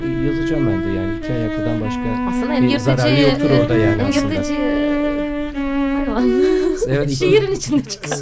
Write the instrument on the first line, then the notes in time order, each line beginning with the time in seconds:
viola
0.00 E4
1.21 D#4
1.82 B3
3.08 C#4
3.38 D4
3.69 E4
4.00 C#4
4.32 D4
5.54 C#4
6.18 F#4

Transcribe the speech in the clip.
yazacağım ben de yani iki ayaklıdan başka Aslında yırtıcı zararı yoktur orada yani aslında. yırtıcı e, hayvan. Evet, Şiirin içinde çıkıyor.